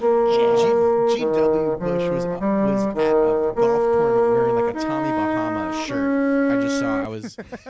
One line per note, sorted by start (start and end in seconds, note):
0.00 1.18 A#3
1.18 1.76 D#3
1.79 2.38 F3
2.40 2.94 G3
2.94 3.52 D#3
3.55 4.73 A#3
4.73 5.88 D#4
5.88 7.05 C#4